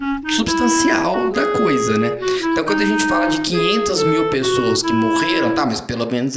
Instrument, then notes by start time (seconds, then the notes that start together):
clarinet
0.00 C#4
0.22 D#4
0.44 E4
1.09 F#4
1.31 G#4
2.18 F#4
2.39 E4
2.64 D#4
3.50 G#4
3.94 A4
4.38 F#4
4.80 E4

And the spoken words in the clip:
substancial da coisa, né? Então, quando a gente fala de 500 mil pessoas que morreram, tá, mas pelo menos